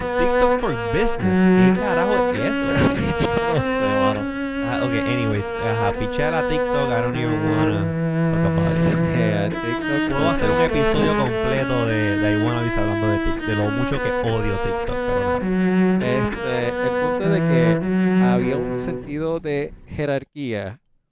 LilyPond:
\new Staff \with { instrumentName = "cello" } { \time 4/4 \tempo 4 = 101 b4 ais4 fis4 b4 | cis'4 ais4 c'4 cis'4~ | cis'4 ais4 b2 | dis4 e2. |
e'8 dis'8 cis'8 b8 a8 gis8 a8 cis'8 | dis'4 e'4. dis'8 cis'8 b8 | ais4 b4 fis4 gis8 ais8 | b4 e4 fis4 b,4 | }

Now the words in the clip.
TikTok for Business. ¿Qué carajo es eso? Yo no sé, mano. Ah, ok, anyways. Ajá, piché la TikTok. I don't even wanna talk about TikTok Puedo hacer un episodio completo de, de I Wanna hablando de TikTok, de lo mucho que odio TikTok, pero nada. Este, el punto de que había un sentido de jerarquía